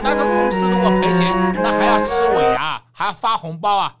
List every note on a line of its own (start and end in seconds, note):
0.00 0.51 G#3
0.00 0.27 D#4
0.00 0.52 B4
0.00 0.50 G#5
0.27 0.52 F4
0.50 1.02 F#3
0.50 1.29 F#4
0.50 0.76 A#4
0.50 1.53 A#5
0.76 1.01 B4
1.01 1.28 F3
1.01 1.52 C#5
1.28 1.54 F#3
1.28 1.54 F4
1.54 2.06 G#3
1.54 2.06 D#4
1.54 2.07 C5
1.54 2.06 G#5
2.06 2.31 A#3
2.06 2.57 A#4
2.06 2.32 C#5
2.06 2.57 F#5
2.32 2.57 C4
2.32 2.57 D#5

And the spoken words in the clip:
那这个公司如果赔钱，那还要吃尾牙，还要发红包啊？